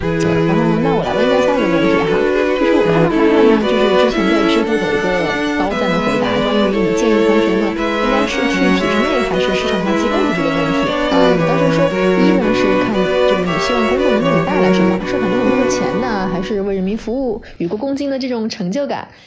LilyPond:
<<
  \new Staff \with { instrumentName = "violin" } { \time 4/4 \tempo 4 = 116 b'2 d''4 cis''4 | b'2 a'4 d''4 | e''4 fis''2 e''4 | d''4 cis''2 e''4 |
fis''4 e''4 dis''4 e''4~ | e''4 d''4 cis''2 | b'4 d''4 e''4 d''8 cis''8~ | cis''4 b'2. | }
  \new Staff \with { instrumentName = "violin" } { \time 4/4 gis'4. a'8 b'4. a'8~ | a'8 gis'16 fis'16 gis'4 e'4 b'4 | a'2. b'4~ | b'4 a'2 b'4 |
cis''2 b'2 | cis''4. b'4. ais'4 | fis'4 b'4 cis''4 b'8 cis''8 | ais'4 fis'2. | }
  \new Staff \with { instrumentName = "viola" } { \time 4/4 e'2 fis'4 e'4 | fis'4 e'8 d'8 cis'4 fis'4 | e'4 d'2 b4~ | b4 e'2~ e'8 dis'8 |
cis'4 fis'2 e'8 d'8 | cis'4 d'8 fis'8 g'8 cis'8 fis'8 e'8 | d'4 fis'4 g'8 fis'4 g'8 | fis'8 e'8 d'2. | }
  \new Staff \with { instrumentName = "cello" } { \time 4/4 e2 b4 cis'4 | d'4 e'8 e8 a4 b4 | cis'4 d'2 gis4~ | gis4 a2 gis4 |
ais8 fis8 gis8 ais8 b8 a8 gis4 | ais4 b4 e4 fis4 | b,4 b4 ais4 b8 e8 | fis4 b,2. | }
>>